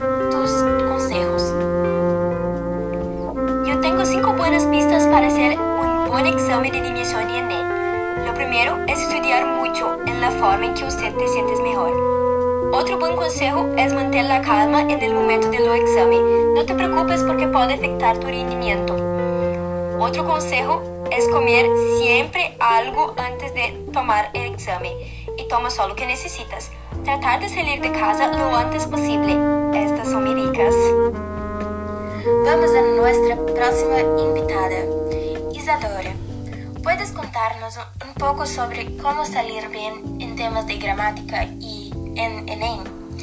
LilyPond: \new Staff \with { instrumentName = "bassoon" } { \time 4/4 \tempo 4 = 54 c'4 f2 c'4 | d'4 e'8 c'8 f'2 | e'4 f'4 b2 | cis'4 d'8 a8 ais4 c'4 |
f2. ais4 | dis1~ | dis4 dis'4 d'4 c'8 ais8 | gis4 ais4 dis2 | }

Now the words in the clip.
tus conselhos? Eu tenho cinco boas pistas para fazer um bom exame de admissão e Enem. Lo primeiro é estudar muito em la forma em que você te sientes melhor. Outro bom conselho é manter a calma no momento do exame. Não te preocupes porque pode afetar tu rendimento. Outro conselho é comer sempre algo antes de tomar o exame e toma só o que necessitas. Tratar de sair de casa lo antes possível. Estas são minhas dicas. Vamos a nossa próxima invitada, Isadora. ¿Puedes contarnos un poco sobre cómo salir bien en temas de gramática y en Enem